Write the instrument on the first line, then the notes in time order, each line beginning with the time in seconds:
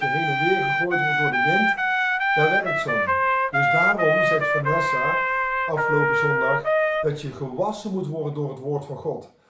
trumpet
0.00 G5
0.90 F#5
1.32 G5
1.77 F#5
2.19 G5
2.65 E5
2.87 D5
3.07 C5
3.53 F5
3.97 D#5
4.40 D5
4.64 C5
5.77 A#4
6.64 D#5